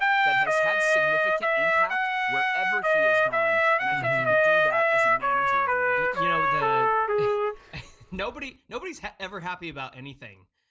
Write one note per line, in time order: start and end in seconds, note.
0.00 0.46 G5
0.46 1.40 D#5
1.41 1.88 E5
1.89 2.82 F#5
2.82 3.29 D#5
3.31 3.79 E5
3.79 4.02 F#5
4.03 4.25 E5
4.25 4.71 D#5
4.71 5.18 E5
5.21 5.67 C#5
5.67 6.14 B4
6.15 6.61 C#5
6.61 7.08 A4
7.08 7.55 G#4